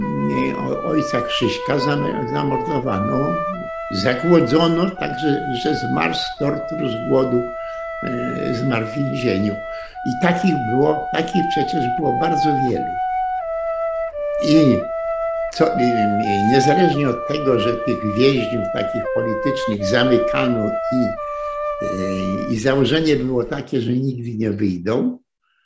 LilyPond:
\new Staff \with { instrumentName = "flute" } { \time 4/4 \tempo 4 = 85 b'4 d''4 b'4 a'4 | d''4 e''2 fis''4~ | fis''4 e''2.~ | e''2 fis''2 |
g''8 fis''8 g''4 fis''4 e''4 | d''4 e''4 f''4 g''4 | d''2 e''4 c''4 | d''4 e''4 d''2 | }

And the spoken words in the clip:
ojca Krzyśka zamordowano, zagłodzono, także że zmarł z tortur, z głodu, e, zmarł w więzieniu. I takich było, takich przecież było bardzo wielu. I co, niezależnie od tego, że tych więźniów takich politycznych zamykano i, i założenie było takie, że nigdy nie wyjdą,